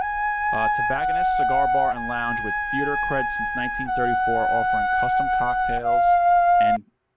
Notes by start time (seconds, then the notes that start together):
0.00 G#5
0.96 F#5
1.94 G#5
3.85 F#5
5.82 F5